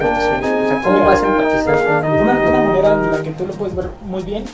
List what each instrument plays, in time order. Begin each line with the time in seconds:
0.00 tuba A#3, trombone D4, horn A#4, trumpet G5
0.39 tuba C4, trombone D#4, horn G#4, trumpet G#5
0.83 tuba D4, trombone F4, horn A#4
1.23 tuba D#4, trumpet G5
1.43 trombone D#4
1.63 tuba A#3, horn G#4, trumpet F5
1.84 trombone D4
2.02 tuba D#3, trombone D#4, horn G4, trumpet D#5
2.85 trumpet A#4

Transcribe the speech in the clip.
emociones, güey. O sea, ¿cómo Mira, vas a empatizar con un animal? Una, güey? una manera en la que tú lo puedes ver muy bien